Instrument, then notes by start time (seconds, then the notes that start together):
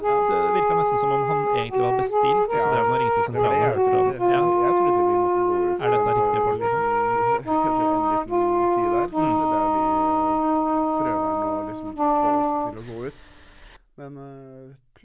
saxophone
0.00 G#4
1.68 F#4
2.08 G#4
2.47 A#4
3.33 G#4
3.71 F#4
4.15 F4
5.79 G#4
6.58 A#4
7.43 D#4
8.25 F4
9.08 D#4
11.93 D4